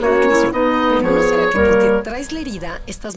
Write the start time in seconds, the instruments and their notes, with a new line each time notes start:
0.00 bassoon A#3, horn C#4, clarinet F#4, oboe C#5
0.28 clarinet E4
0.52 bassoon B3, horn B3, clarinet D#4, oboe D#5
1.01 bassoon F3, clarinet G#4, oboe C#5
1.52 bassoon G3, horn A#3, clarinet A#4